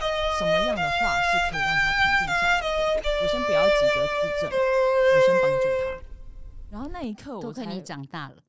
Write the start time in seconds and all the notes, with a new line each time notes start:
0.00 D#5
0.76 F5
1.52 G5
2.27 F5
2.61 D#5
3.03 D5
4.50 C5